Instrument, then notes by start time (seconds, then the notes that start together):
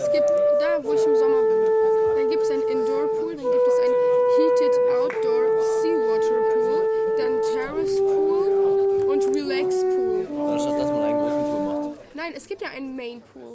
horn
0.00 D5
0.84 A4
3.41 B4
5.12 A4
7.72 G4
9.43 F#4
10.27 D4